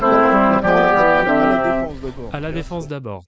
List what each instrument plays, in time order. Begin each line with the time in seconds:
0.00 bassoon A3, clarinet C4, oboe E4, flute C5
0.30 bassoon G3
0.61 bassoon F3, clarinet B3, oboe G4, flute D5
0.94 bassoon E3
1.24 bassoon D3, clarinet C4, flute E5
1.53 bassoon C3